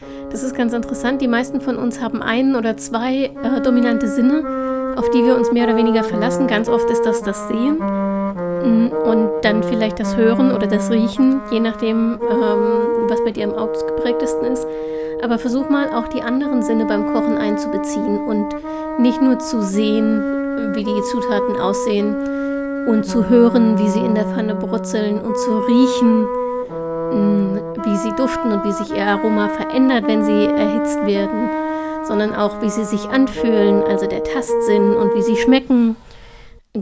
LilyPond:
\new Staff \with { instrumentName = "bassoon" } { \time 4/4 \tempo 4 = 54 cis2. cis'4 | c'8 ais8 a8 f8 ais8 gis8 g8 f8 | dis8 f8 g4 gis4 ais4 | dis2 dis'8. d'4~ d'16~ |
d'8. dis'4 cis'4 b4 cis'16~ | cis'8. fis2 b4~ b16 | e4 e'4 dis'4 d'4 | dis'4 gis4 dis4 ais4 | }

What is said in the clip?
Das ist ganz interessant. Die meisten von uns haben einen oder zwei äh, dominante Sinne, auf die wir uns mehr oder weniger verlassen. Ganz oft ist das das Sehen mm, und dann vielleicht das Hören oder das Riechen, je nachdem, ähm, was bei dir am Auge geprägtesten ist. Aber versuch mal auch die anderen Sinne beim Kochen einzubeziehen und nicht nur zu sehen, wie die Zutaten aussehen, und zu hören, wie sie in der Pfanne brutzeln und zu riechen, mm, wie sie duften und wie sich ihr Aroma verändert, wenn sie erhitzt werden, sondern auch, wie sie sich anfühlen, also der Tastsinn und wie sie schmecken. Du